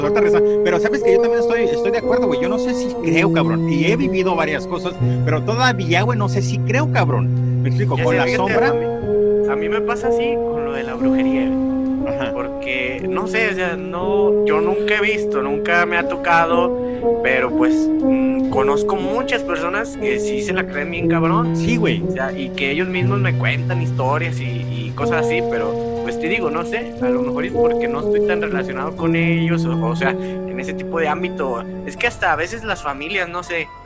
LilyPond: \new Staff \with { instrumentName = "tuba" } { \time 4/4 \tempo 4 = 60 gis4 ais4 b4 e4 | fis4 b,2. | b8 ais8 gis4 ais4 c'4 | cis'4 fis4 gis2 |
cis'8 b8 ais8 dis'8 c'8 gis8 cis'4 | gis8 fis8 e4 fis4 b,4~ | b,4 ais2 b8 ais8 | gis8 fis8 e4 fis2 | }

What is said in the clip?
Ahorita regresamos. Pero sabes que yo también estoy estoy de acuerdo, güey. Yo no sé si creo, cabrón. Y he vivido varias cosas, pero todavía, güey, no sé si creo, cabrón. Me explico. Ya con sé, la fíjate, sombra. A mí, a mí me pasa así con lo de la brujería, güey. Ajá. porque no sé, o sea, no, yo nunca he visto, nunca me ha tocado, pero pues mm, conozco muchas personas que sí se la creen bien cabrón, Sí, güey. o sea, y que ellos mismos me cuentan historias y, y cosas así, pero pues te digo, no sé, a lo mejor es porque no estoy tan relacionado con ellos, o, o sea, en ese tipo de ámbito, es que hasta a veces las familias, no sé.